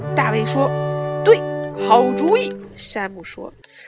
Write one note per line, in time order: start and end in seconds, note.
0.00 1.72 D3
0.00 2.58 D4
0.00 1.73 F#4
0.00 1.71 D5
1.73 2.62 G3
1.73 2.59 G4
1.73 2.59 B4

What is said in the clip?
大卫说。对，好主意。山姆说。